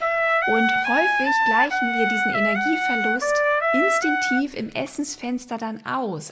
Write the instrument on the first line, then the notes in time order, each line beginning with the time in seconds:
trumpet
0.00 E5
0.42 F#5
0.84 G#5
1.25 A5
1.70 F#5
2.33 E5
2.55 F#5
3.20 D5
3.61 E5
4.01 F#5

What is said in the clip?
Und häufig gleichen wir diesen Energieverlust instinktiv im Essensfenster dann aus.